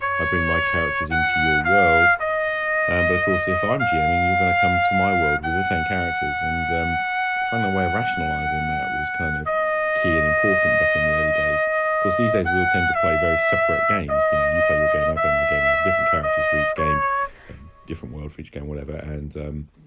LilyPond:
\new Staff \with { instrumentName = "trumpet" } { \time 4/4 \tempo 4 = 111 cis''2 fis''4 f''4 | dis''2. f''4~ | f''2 fis''2~ | fis''1~ |
fis''4. dis''2~ dis''8~ | dis''2. fis''4 | e''2 dis''2 | e''2 dis''4 cis''4 | }